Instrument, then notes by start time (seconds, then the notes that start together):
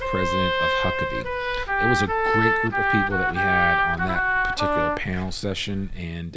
oboe
0.00 C5
1.24 B4
1.66 G4
2.07 A4
2.71 G4
3.10 F#4
3.34 G4
3.97 F#4
4.07 E4
4.14 F#4
4.57 D4